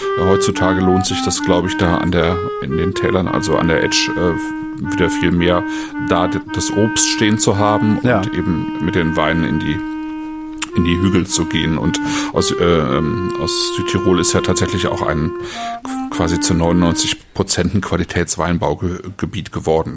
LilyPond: \new Staff \with { instrumentName = "clarinet" } { \time 4/4 \tempo 4 = 112 g'4 d'8 b8 c'8 d'8 dis'4 | gis'4 g'8 f'8 dis'2~ | dis'4 d'4 dis'4 d'4 | dis'2 d'4 dis'4~ |
dis'1 | f'4 dis'4 d'4 g'4 | f'1~ | f'4 ais8 c'8 d'4 dis'4 | }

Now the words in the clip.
Äh, heutzutage lohnt sich das, glaube ich, da an der, in den Tälern, also an der Edge, äh, wieder viel mehr, da das Obst stehen zu haben und ja. eben mit den Weinen in die in die Hügel zu gehen. Und aus, äh, aus Südtirol ist ja tatsächlich auch ein quasi zu 99 Prozent ein Qualitätsweinbaugebiet geworden.